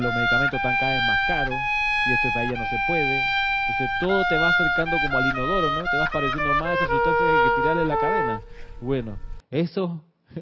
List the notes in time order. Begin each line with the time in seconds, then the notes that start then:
0.00 F5
0.52 G5
1.50 G#5
2.54 G5
4.08 F5
4.85 G5
5.09 F5
5.33 D#5
5.84 F5
6.10 D#5
6.36 D5
6.64 C5
6.88 A#4
7.89 A4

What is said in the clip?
los medicamentos están cada vez más caros, y esto para ella no se puede. Entonces todo te va acercando como al inodoro, ¿no? Te vas pareciendo más a esa sustancia que hay que tirarle la cadena. Bueno, eso,